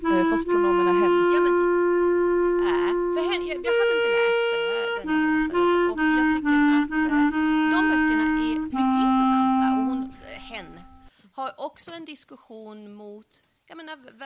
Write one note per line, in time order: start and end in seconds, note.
0.00 0.44 E4
0.44 3.64 F4
3.64 5.01 A#4
5.04 5.49 D#4
5.50 5.94 F4
5.94 6.39 D#4
6.41 6.87 D4
6.87 7.08 D#4
7.08 7.30 D4
7.30 8.67 D#4
8.71 10.09 C4